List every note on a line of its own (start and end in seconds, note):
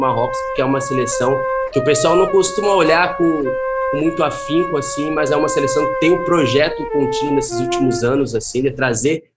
0.00 0.55 C5
0.55 1.11 C#5
1.11 1.69 C5
1.71 2.27 D#5
2.27 3.43 C#5
3.44 4.01 C5
4.03 5.17 C#5
5.17 6.61 C5
6.65 6.89 A#4
6.89 7.47 A4
7.48 8.06 F4